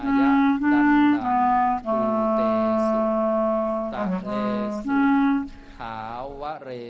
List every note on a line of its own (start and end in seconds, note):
0.00 0.59 C#4
0.59 1.19 D4
1.19 1.79 B3
1.83 3.94 A3
3.94 4.05 G#3
4.05 4.20 F#3
4.21 4.82 G#3
4.84 5.44 C#4